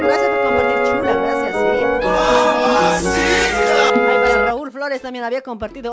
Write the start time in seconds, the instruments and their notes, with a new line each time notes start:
0.00 tuba C#4, trombone G#4, horn C#5, trumpet F5
0.51 tuba B3
1.02 tuba A#3, trombone C#4, trumpet F#5
1.52 tuba G#3, trombone D#4, horn B4
1.77 tuba A#3, trombone C#4
2.00 tuba F#3, trombone D#4, trumpet G#5
2.28 tuba B3
2.78 tuba F3
3.00 tuba F#3, trombone C#4, horn A#4, trumpet F#5
3.50 tuba G#3, trombone G#4, horn B4, trumpet F5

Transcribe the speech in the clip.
Gracias por compartir, chula, gracias, ¿sí? Ay, para Raúl Flores también había compartido.